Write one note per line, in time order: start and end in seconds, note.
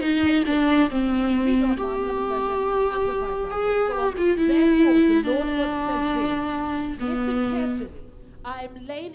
0.00 0.43 D#4
0.46 0.89 D4
0.90 1.77 C4
1.77 3.51 G4
3.51 3.92 G#4
3.92 4.13 G4
4.17 4.37 F4
4.37 5.23 E4
5.23 6.97 D4
6.99 7.86 B3